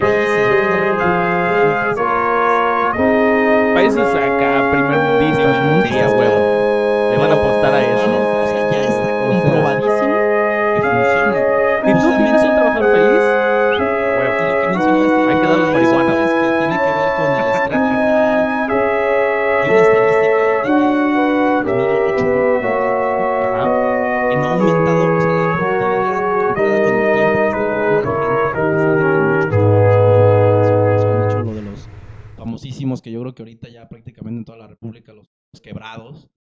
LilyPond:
<<
  \new Staff \with { instrumentName = "trumpet" } { \time 4/4 \tempo 4 = 61 dis''4 f''4 cis''4 dis''4 | f''4 g''4 gis''2~ | gis''2 dis''4 f''8 dis''8 | gis''4 fis''4 e''4 fis''4 |
gis''4 a''4 gis''4 e''4~ | e''4 fis''4 e''2 | dis''4 cis''2 dis''4 | b'8 cis''8 ais'4 gis'2 | }
  \new Staff \with { instrumentName = "horn" } { \time 4/4 c''2 ais'4 gis'4~ | gis'4 ais'4 c''2~ | c''2. cis''4 | dis''4 c''4 cis''4 b'4~ |
b'4 cis''4 dis''4 cis''4~ | cis''4. b'8 ais'8 b'8 cis''4~ | cis''8 b'4. ais'8 gis'8 ais'4 | gis'8 ais'8 g'4 dis'2 | }
  \new Staff \with { instrumentName = "trombone" } { \time 4/4 gis'2 f'4 dis'4 | cis'2 dis'2~ | dis'2 gis'2 | dis'4 gis'2 fis'4 |
e'2 dis'4 gis'4 | a'4 fis'4 g'4 fis'4~ | fis'4 gis'4 fis'4 dis'4~ | dis'8 e'8 dis'8 cis'8 b2 | }
  \new Staff \with { instrumentName = "tuba" } { \time 4/4 gis8 g8 f8 gis8 ais4 c'4 | cis'4 ais4 gis2~ | gis2. cis'4 | c'4 gis4 cis'4 dis'4 |
e'4 cis'4 c'4 cis'4 | a4 d'4 cis'8 b8 ais4 | b4 e4 fis4 g4 | gis8 cis8 dis4 gis,2 | }
>>